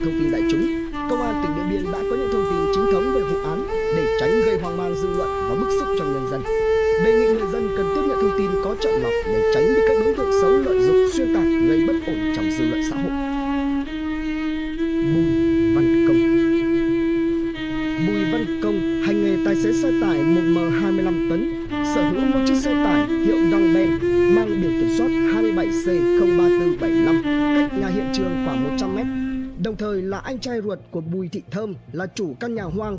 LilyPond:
\new Staff \with { instrumentName = "viola" } { \time 4/4 \tempo 4 = 65 e'4 d'4 g'2 | a'4 g'2 a'4 | g'4. a'16 ais'16 a'4 g'8 fis'8 | e'4 dis'4 cis'4 dis'4 |
e'2. dis'4 | e'2.~ e'8 d'8 | c'8 d'8 e'4 f'8 e'4. | f'4 e'8 d'8 c'2 | }